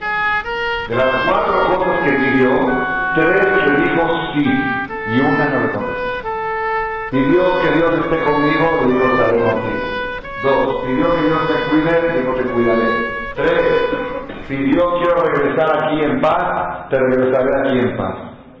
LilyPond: \new Staff \with { instrumentName = "oboe" } { \time 4/4 \tempo 4 = 135 gis'4 ais'4 c''4 ais'4 | gis'2 fis'2~ | fis'2 g'4 a'4~ | a'4 b'4 a'2 |
b'2 cis''2 | d''4 c''8 b'4. cis''4 | b'1 | cis''2 b'2 | }